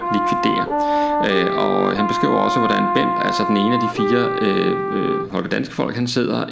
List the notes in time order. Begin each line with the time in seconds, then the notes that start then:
0.00 F4
0.69 D4
1.29 G4
1.96 F4
3.97 G4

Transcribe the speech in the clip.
likvidere. Øh, og han beskriver også, hvordan Bent, altså den ene af de fire øh, øh, Holger Danske folk, han sidder